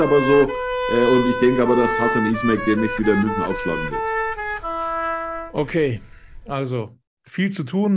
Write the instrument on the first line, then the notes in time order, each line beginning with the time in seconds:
oboe
0.00 C5
0.47 B4
1.63 A4
2.33 D5
2.56 C#5
2.76 B4
3.02 G#4
3.25 A4
3.49 B4
3.91 A4
4.36 G#4
4.62 E4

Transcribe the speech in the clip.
aber so. Äh, und ich denke aber, dass Hassan Ismail demnächst wieder in München aufschlagen wird. Okay, also viel zu tun.